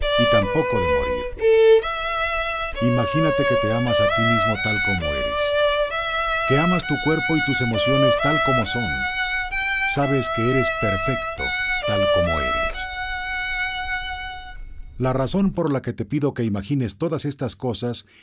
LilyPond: \new Staff \with { instrumentName = "violin" } { \time 4/4 \tempo 4 = 132 d''4 b'2 a'4 | e''2 cis''2~ | cis''8 d''8 e''4 fis''4 d''4~ | d''4 e''2 fis''4~ |
fis''4 d''4 e''4 fis''4~ | fis''4 g''4 e''2~ | e''4 fis''4 d''4 e''4 | fis''1 | }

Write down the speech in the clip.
y tampoco de morir. Imagínate que te amas a ti mismo tal como eres, que amas tu cuerpo y tus emociones tal como son. Sabes que eres perfecto tal como eres. La razón por la que te pido que imagines todas estas cosas